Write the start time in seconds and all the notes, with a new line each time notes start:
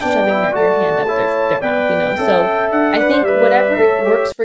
0.00 B3 D4 D5 G5
0.28 E4
0.51 A3 F#4 A5
1.07 E4 C#5
1.59 B3 B4 D5 G5
2.17 C#4 A4 E5
2.71 D4 F#5
2.96 B4 D5
3.12 C5
3.21 G3 E5
3.27 B4
3.77 A3 A4 C#5
4.04 G4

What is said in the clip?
shoving their ear hand up their their mouth, you know. So I think whatever works for